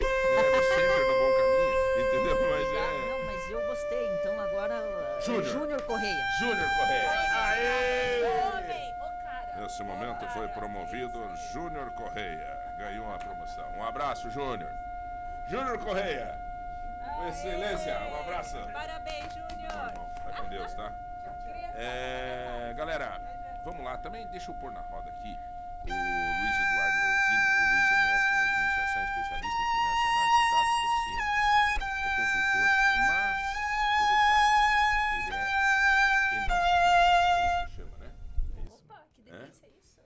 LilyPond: \new Staff \with { instrumentName = "violin" } { \time 4/4 \tempo 4 = 51 c''2. d''4~ | d''4 g''2 f''4~ | f''1~ | f''1~ |
f''1~ | f''2 g''2~ | g''4 ais''4. gis''8 g''4~ | g''8 gis''4. g''4 f''4 | }